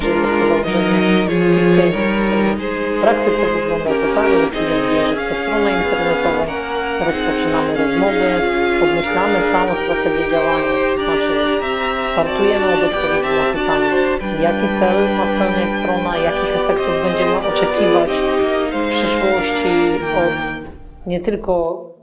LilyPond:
<<
  \new Staff \with { instrumentName = "violin" } { \time 4/4 \tempo 4 = 93 ais'4 dis''4 cis''2 | c''2 ais'4 dis''4 | f''2 fis''2 | f''2. g''4~ |
g''4 ais''2 a''4 | g''8 a''4. g''2~ | g''2 dis''4 d''4 | dis''4 f''2 g''4 | }
  \new Staff \with { instrumentName = "violin" } { \time 4/4 f'4 ais'4 gis'4 ais'4 | gis'2 g'4 gis'4~ | gis'2 ais'4 gis'4~ | gis'2 ais'2 |
c''4 d''4 e''4 d''4~ | d''8 e''8 d''8 c''8 b'2~ | b'4 d''4 c''4 ais'8 gis'8 | g'4 c''4 ais'2 | }
  \new Staff \with { instrumentName = "viola" } { \time 4/4 d'4 dis'4 f'4 dis'4~ | dis'2 cis'4 dis'4 | cis'2. dis'4 | cis'8 dis'8 f'4 gis'4 g'4~ |
g'2. fis'4 | g'4 fis'4 d'2~ | d'4 g'4. gis'8 g'8 f'8 | dis'2 d'4 ais4 | }
  \new Staff \with { instrumentName = "cello" } { \time 4/4 gis4 fis4 f4 g4 | gis2 ais4 c'4 | cis'4 b4 ais4 c'4 | cis'2 d'4 dis'4~ |
dis'4 d'4 c'4. d'8 | b8 c'8 d'4 g2~ | g4 b4 c'4 b4 | c'8 ais8 gis4 ais4 dis4 | }
>>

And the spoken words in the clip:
że jest to założenie fikcyjne. Czyli w praktyce wygląda to tak, że klient wie, że chce stronę internetową, rozpoczynamy rozmowy, obmyślamy całą strategię działania, to znaczy startujemy od odpowiedzi na pytanie, jaki cel ma spełniać strona, jakich efektów będziemy oczekiwać w przyszłości od nie tylko